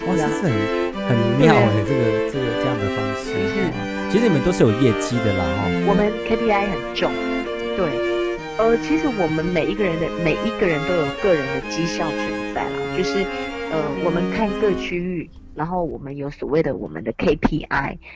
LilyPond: <<
  \new Staff \with { instrumentName = "violin" } { \time 4/4 \tempo 4 = 129 a'4 e''4 d''4 e''8 d''8 | c''4 d''4 e''4 fis''4 | g''2 dis''4 f''4~ | f''8 dis''8 d''2 f''4 |
d''2 g''2~ | g''4 dis''2 f''4 | g''4 gis''2 f''4~ | f''2 dis''2 | }
  \new Staff \with { instrumentName = "violin" } { \time 4/4 e'4 a'4 b'2 | a'4 g'2 a'4 | b'2 g'4 c''4 | a'4 f'2.~ |
f'4 ais'2.~ | ais'4 c''2 cis''4~ | cis''4 c''2 gis'4~ | gis'4 ais'2 gis'8 fis'8 | }
  \new Staff \with { instrumentName = "viola" } { \time 4/4 c'8 d'8 e'8 f'8 g'8 f'8 e'4~ | e'4 d'4 c'2 | d'2 dis'8 d'8 c'4~ | c'4 ais2 c'4 |
ais4 f'4 dis'2~ | dis'2 gis'2 | ais'4 dis'2 cis'4~ | cis'2. c'4 | }
  \new Staff \with { instrumentName = "cello" } { \time 4/4 a8 b8 c'4 g4 gis4 | a4 b4 c'4 a4 | g2 c'8 ais8 a8 g8 | f4 ais2 a4 |
ais2 dis2~ | dis4 gis2 cis'4 | ais4 gis2 cis4 | cis'8 c'8 ais8 gis8 fis4 gis4 | }
>>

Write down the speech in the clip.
哇，这是很很妙哎、欸，这个这个这样的方式，是不是？其实你们都是有业绩的啦，哈。我们 KPI 很重，对。呃，其实我们每一个人的每一个人都有个人的绩效存在啦，就是呃，我们看各区域。然后我们有所谓的我们的 KPI，